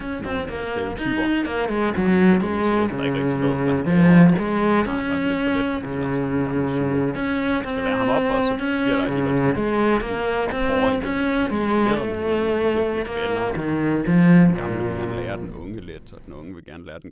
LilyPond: \new Staff \with { instrumentName = "cello" } { \time 4/4 \tempo 4 = 124 cis'8 c'8 ais4 dis'4 ais8 gis8 | fis4 gis4 cis2 | f4 gis4 cis'2 | cis2~ cis8. cis'4 c'16~ |
c'4.~ c'16 cis'4 cis4 gis16~ | gis8. ais4 c'4 cis'4 gis16~ | gis8. a2~ a16 ais4 | dis4 f4 ais,2 | }